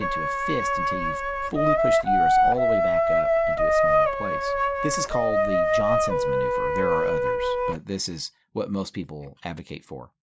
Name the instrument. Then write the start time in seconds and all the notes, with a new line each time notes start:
flute
0.00 C#5
1.54 D#5
1.76 E5
2.04 F#5
2.55 E5
3.57 D#5
4.05 C#5
5.09 D#5
6.09 B4